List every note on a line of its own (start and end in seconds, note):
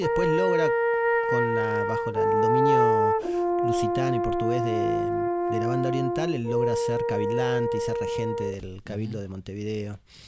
0.01 2.14 A#4
2.14 3.21 A4
3.23 6.44 F4
6.44 8.54 A#4